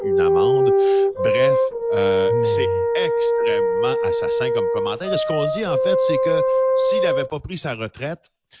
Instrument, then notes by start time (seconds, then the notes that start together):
horn
0.00 G4
1.15 C5
1.71 A#4
5.03 D#5
5.65 C5